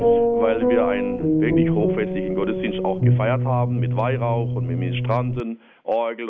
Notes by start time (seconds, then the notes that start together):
0.00 A#3
0.60 B3
1.19 D#3
1.50 E3
1.81 F#3
3.00 B2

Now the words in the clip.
weil wir einen wirklich hochfestlichen Gottesdienst auch gefeiert haben mit Weihrauch und mit Ministranten, Orgel